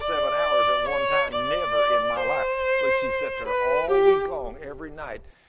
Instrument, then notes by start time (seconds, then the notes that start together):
violin
0.00 D5
0.86 C#5
1.31 D5
2.16 C5
3.46 B4
3.88 G4